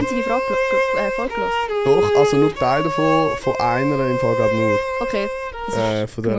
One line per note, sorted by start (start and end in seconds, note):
0.00 1.27 C5
1.29 1.68 A#4
1.68 2.53 G#4
2.55 3.40 C#5
3.42 5.52 C5
5.52 5.92 A#4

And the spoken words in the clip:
einzige Frage, äh, gehört? Doch, also nur Teil davon, von einer im Fall glaube nur. Okay, das ist Äh, von genug.